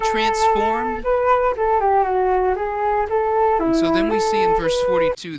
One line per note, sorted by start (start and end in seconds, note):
0.00 1.01 A4
1.03 1.55 B4
1.56 1.80 A4
1.80 2.03 G4
2.03 2.55 F#4
2.55 3.06 G#4
3.09 3.59 A4
3.59 4.09 E4
4.09 4.60 A4
4.62 5.14 B4